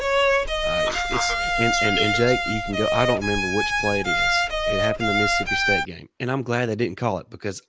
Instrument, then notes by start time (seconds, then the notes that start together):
violin
0.00 C#5
0.47 D#5
0.92 F5
2.73 D#5
3.21 G#5
4.04 F5
4.50 D#5
5.00 F5
5.46 G5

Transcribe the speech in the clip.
Uh, it's, I mean, it's and, and, and Jake, you can go. I don't remember which play it is. It happened in the Mississippi State game, and I'm glad they didn't call it because